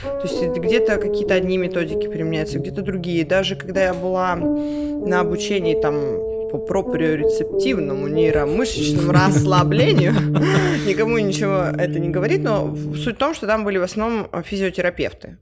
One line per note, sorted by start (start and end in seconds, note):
0.03 0.34 C#4
0.34 0.62 B3
0.62 0.93 A3
0.94 1.25 G#3
1.26 1.88 F#3
1.88 2.50 G#3
2.50 3.74 C#3
3.74 4.36 C#4
4.40 5.00 D4
5.00 5.61 G#3
5.61 6.85 A3
6.85 7.16 B3
7.18 7.50 A3
7.51 8.12 G3
8.12 8.74 A3
8.76 13.11 D3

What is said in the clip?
То есть где-то какие-то одни методики применяются, где-то другие. Даже когда я была на обучении там по проприорецептивному нейромышечному расслаблению. Никому ничего это не говорит, но суть в том, что там были в основном физиотерапевты